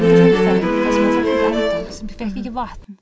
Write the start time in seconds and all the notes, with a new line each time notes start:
0.00 F3 C4 A4
0.30 F#3 D4
0.43 C4
0.60 G#3 B3 E4 B4
1.21 A3 C5
1.52 D5